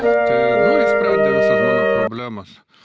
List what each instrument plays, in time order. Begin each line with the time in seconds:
0.00 tuba A#3, trombone A#4, horn D5, trumpet F5
0.52 tuba G#3
1.04 tuba G3, horn D#5, trumpet D#5
1.58 horn C#5